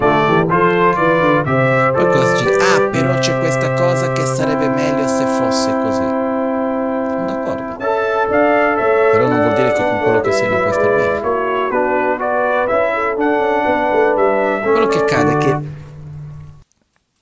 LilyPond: <<
  \new Staff \with { instrumentName = "trumpet" } { \time 4/4 \tempo 4 = 123 d''4 c''4 d''4 e''4 | d''2 e''2~ | e''4 g''2.~ | g''1 |
a''4 f''4 e''4 fis''4~ | fis''4 e''4 d''4 cis''4 | b'4 d''4 e''4 fis''4~ | fis''4 e''4. d''4. | }
  \new Staff \with { instrumentName = "horn" } { \time 4/4 f'8 g'8 a'4 b'4 c''4~ | c''4 b'4 c''2~ | c''1~ | c''1 |
e''4 d''4 cis''4 d''4~ | d''8 cis''8 b'2 fis'4~ | fis'4 b'4. a'4. | b'2 a'2 | }
  \new Staff \with { instrumentName = "trombone" } { \time 4/4 a4 f'2 g'4 | a'4 g'2.~ | g'4 e'2.~ | e'1 |
a'1 | d'4 e'2. | d'4 fis'4 e'4 d'4~ | d'2 cis'4 fis'4 | }
  \new Staff \with { instrumentName = "tuba" } { \time 4/4 d8 e8 f4 e8 d8 c4 | f4 g4 c2~ | c4 c'2.~ | c'1 |
cis'4 d'4 a4 d'8 cis'8 | b8 a8 g8 fis8 gis4 ais4 | b2 cis'4 d'8 cis'8 | b8 a8 g4 a4 d4 | }
>>